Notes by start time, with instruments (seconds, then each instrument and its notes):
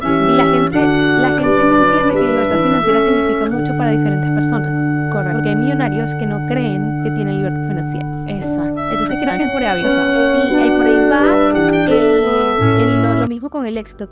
0.00 tuba E3, saxophone C#4, horn G4, oboe E5
0.70 tuba D3, saxophone D4, horn F#4, oboe F#5
1.40 tuba G3, horn B4, oboe D5
1.76 tuba F#3
2.12 tuba G3, oboe E5
2.49 tuba E3
2.80 tuba A3, saxophone C#4, horn A4
3.50 tuba D3, saxophone D4, oboe F#5
8.41 tuba D4
8.75 oboe E5
9.09 oboe F#5
9.43 tuba C#4
9.80 tuba B3, saxophone C#4, horn C#5
10.14 tuba A#3
10.47 tuba B3, saxophone D4, horn F#4
10.82 tuba A3
11.18 tuba G3, horn B4, oboe E5
11.51 tuba E3, horn G4, oboe F#5
11.72 oboe G5
11.88 tuba A3, horn A4, oboe E5
12.23 saxophone B3
12.57 tuba A2, saxophone C#4
12.94 horn E4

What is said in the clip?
Mm. Y la gente, la gente no entiende que libertad financiera significa mucho para diferentes personas. correcto. Porque hay millonarios que no creen que tienen libertad financiera. Exacto. Entonces creo que Están por ahí avisados. Sí, ahí por ahí va el, el- lo, lo mismo con el éxito.